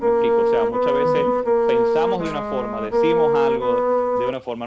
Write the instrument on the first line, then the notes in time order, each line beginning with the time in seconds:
bassoon
0.00 A#3
0.71 B3
1.44 A#3
2.18 G#3
2.90 A#3
3.59 B3